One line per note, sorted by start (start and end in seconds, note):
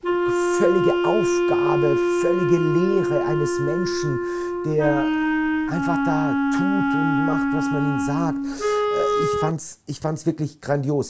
0.03 4.77 F4
4.77 5.70 D#4
5.70 8.56 C#4
8.58 9.51 G#4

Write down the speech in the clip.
völlige Aufgabe, völlige Leere eines Menschen, der einfach da tut und macht, was man ihm sagt. Äh, Ich fand's, ich fand's wirklich grandios.